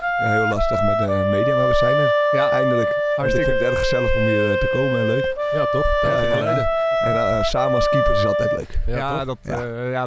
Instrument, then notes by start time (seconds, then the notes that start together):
clarinet
0.00 F5
0.55 E5
1.07 D5
3.20 C5
5.35 D5
6.44 E5
7.52 D5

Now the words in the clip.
ja, heel lastig met de media, maar we zijn er ja. eindelijk. Want ik vind het erg gezellig om hier te komen en leuk. Ja, toch? Tijd ja, geleden. En samen als keeper is altijd leuk. Ja, dat, ja.